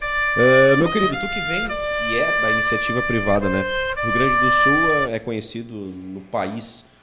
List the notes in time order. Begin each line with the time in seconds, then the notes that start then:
0.00 D5
0.84 D#5
1.12 F5
1.69 D5
3.40 C5
3.96 D5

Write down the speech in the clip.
Ah, meu querido, tu que vem e é da iniciativa privada, né? O Rio Grande do Sul ah, é conhecido no país